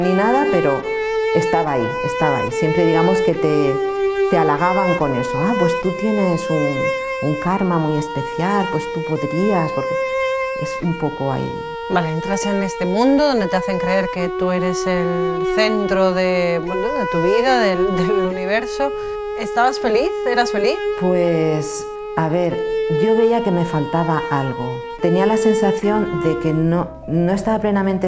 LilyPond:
\new Staff \with { instrumentName = "violin" } { \time 4/4 \tempo 4 = 72 g'4 a'4 b'4 a'4 | g'4. c''8 b'4 c''4~ | c''4 ais'2 c''4~ | c''4 ais'2. |
b'4 fis'2. | b'4 fis'4 gis'2~ | gis'2. a'4 | ais'2 a'4 f'4 | }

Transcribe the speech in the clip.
ni nada, pero estaba ahí, estaba ahí. Siempre digamos que te, te halagaban con eso. Ah, pues tú tienes un, un karma muy especial, pues tú podrías, porque es un poco ahí. Vale, entras en este mundo donde te hacen creer que tú eres el centro de, de tu vida, del, del, universo. ¿Estabas feliz? ¿Eras feliz? Pues, a ver, yo veía que me faltaba algo. Tenía la sensación de que no, no estaba plenamente